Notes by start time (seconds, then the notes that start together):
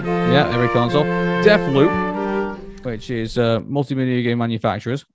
0.00 F3 F4 A4 D#5
0.46 A#3 A#4 D5
0.87 F3 A4 C5
1.72 F#3 D4 D5
2.12 G3 G4 A#4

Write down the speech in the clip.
console. Yeah, every console. Deathloop, which is uh, multimedia game manufacturers.